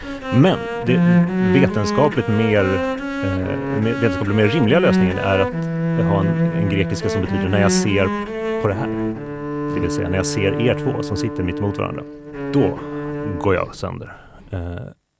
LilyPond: \new Staff \with { instrumentName = "cello" } { \time 4/4 \tempo 4 = 141 cis'8 c'8 ais4 f4 fis4 | gis4 ais4 c'4 cis'4 | cis4 cis'4 ais4 fis4 | b4 e2.~ |
e8 a8 g8 fis4 gis4 a8~ | a8 a,4 d2~ d8~ | d1~ | d4 cis4 d2 | }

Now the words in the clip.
Men det vetenskapligt mer, eh, vetenskapligt mer rimliga lösningen är att ha en, en grekiska som betyder när jag ser på det här. Det vill säga när jag ser er två som sitter mitt emot varandra. Då går jag sönder. Eh,